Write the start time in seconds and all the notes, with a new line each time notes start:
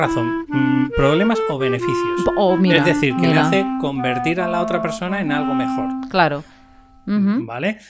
0.00 E4
0.47 D4
0.89 A#4
1.31 A4
1.57 G4
1.78 F4
2.45 E4
2.63 D4
3.05 C4
3.92 B3
4.34 A3
5.02 G#3
5.24 C4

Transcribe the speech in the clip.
razón, mm, problemas o beneficios. O mira, es decir, que mira. le hace convertir a la otra persona en algo mejor. Claro. ¿Vale?